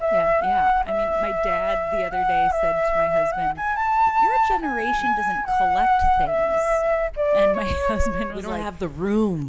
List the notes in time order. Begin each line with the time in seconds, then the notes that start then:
0.00 E5
0.41 F#5
0.86 E5
2.11 F#5
2.52 E5
3.31 F#5
3.57 G#5
3.76 A5
4.61 G#5
5.45 F#5
6.26 E5
7.16 D5
7.54 C#5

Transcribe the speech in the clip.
Yeah. Yeah. I mean, my dad the other day said to my husband, Your generation doesn't collect things. And my husband was We don't like, have the room.